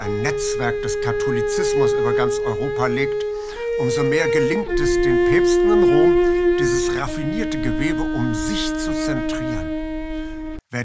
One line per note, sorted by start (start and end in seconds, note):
0.02 3.55 G#4
3.55 4.66 A#4
4.66 7.02 F4
7.06 10.59 D#4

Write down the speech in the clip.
ein Netzwerk des Katholizismus über ganz Europa legt, umso mehr gelingt es den Päpsten in Rom, dieses raffinierte Gewebe um sich zu zentrieren. Wer